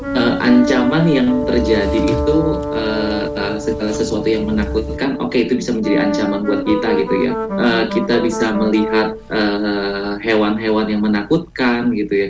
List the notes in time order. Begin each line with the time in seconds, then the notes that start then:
0.00 C#4
0.43 D4
1.25 D3
5.81 D4
6.42 C#4
6.64 B3
6.84 A#3
7.05 B3
7.27 A3
7.48 G3
7.69 F#3
7.88 G3
8.09 E3
8.29 A3
8.52 G3
8.73 A3